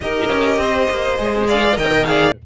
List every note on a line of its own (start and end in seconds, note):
0.00 0.28 D#4
0.00 1.17 G4
0.00 0.61 A#4
0.00 1.47 D#5
0.28 0.57 C#4
0.57 0.87 C4
0.57 1.47 C5
0.90 1.18 A#3
1.17 1.77 G#3
1.17 1.76 G#4
1.47 1.76 D5
1.47 1.77 F5
1.76 2.32 D#3
1.76 2.05 A#4
1.76 2.06 D#5
1.76 2.05 G5
2.05 2.32 G#4
2.05 2.32 D5
2.05 2.32 F5